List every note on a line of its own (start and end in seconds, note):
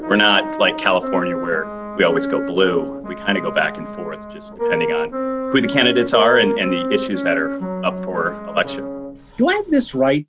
0.00 1.00 D#4
1.00 1.51 C4
1.51 2.02 G#3
2.02 2.53 C#4
2.53 3.03 C#3
3.03 4.55 G#3
4.58 5.08 A#3
5.11 5.59 C4
5.59 6.10 C#4
6.11 6.60 A#3
6.60 7.11 C4
7.11 7.59 C#4
7.59 8.10 F#3
8.11 8.62 G#3
8.63 9.13 C#3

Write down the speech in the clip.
We're not like California where we always go blue. We kind of go back and forth just depending on who the candidates are and, and the issues that are up for election. Do I have this right?